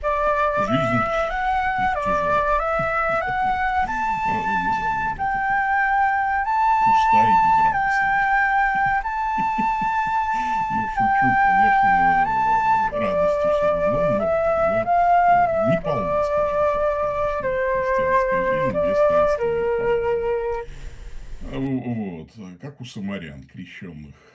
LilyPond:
\new Staff \with { instrumentName = "flute" } { \time 4/4 \tempo 4 = 93 d''4 e''4 fis''4 d''4 | e''4 fis''4 a''2 | g''2 a''2 | g''2 a''2~ |
a''4 g''2 a''4 | d''2 e''4 f''4 | e''8 d''2~ d''8 c''4~ | c''4 d''4 ais'2 | }